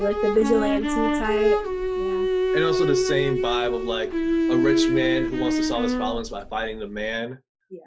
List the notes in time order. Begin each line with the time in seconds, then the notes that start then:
0.00 G#4
0.41 C#4
0.82 D4
1.24 G#4
1.64 F#4
4.11 E4
5.32 D#4
5.76 B3